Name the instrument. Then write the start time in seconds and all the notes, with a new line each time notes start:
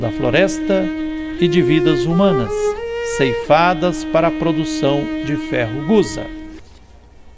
viola
0.00 D#4
1.38 F4
2.10 G4
2.45 G#4
2.77 A#4
3.46 D#4